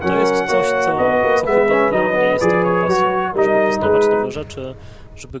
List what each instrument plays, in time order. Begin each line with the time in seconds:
0.00 tuba F#3, trombone C#4, horn A#4, trumpet F#5
0.46 tuba A#3, trombone F#4, horn C#5
0.96 tuba B3, horn B4, trumpet D#5
1.23 tuba A#3
1.45 tuba G#3, trombone B3, trumpet E5
1.69 trombone C#4
1.91 tuba F#3, trombone D#4, trumpet D#5
2.13 trombone B3
2.40 tuba F3, trombone G#4, trumpet D5
2.63 trumpet C#5
2.86 tuba F#3, trombone F#4
3.32 tuba G3, trombone D#4, horn A#4, trumpet D#5
3.81 tuba G#3, horn G#4, trumpet B4